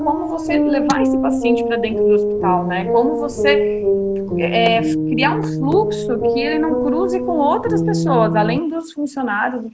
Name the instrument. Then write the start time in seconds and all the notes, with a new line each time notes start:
tuba
0.00 D#4
0.48 D4
0.94 C4
1.41 A#3
1.92 G#3
2.41 F3
2.84 A#3
3.36 G#3
3.81 G3
4.29 F3
4.74 D#3
5.70 G#3
6.20 A#3
6.68 B3
7.65 E3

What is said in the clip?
como você levar esse paciente para dentro do hospital, né? Como você é, criar um fluxo que ele não cruze com outras pessoas, além dos funcionários, dos